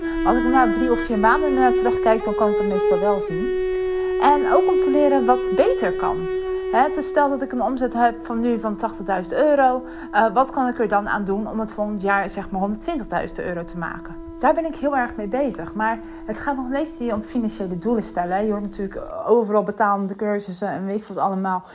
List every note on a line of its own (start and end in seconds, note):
0.00 1.09 E4
1.10 2.19 F#4
2.19 3.28 G#4
3.28 7.63 F#4
7.63 19.08 E4